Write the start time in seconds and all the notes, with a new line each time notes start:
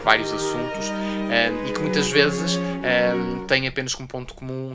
0.00 D#3 G4 A#4 D#5
0.73 G3 D#4
1.41 G#3 G#4 B4
1.75 F#3
2.09 F3 C#4 C#5
2.80 F#3 F#4 A#4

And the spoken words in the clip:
vários assuntos um, e que muitas vezes um, têm apenas como ponto comum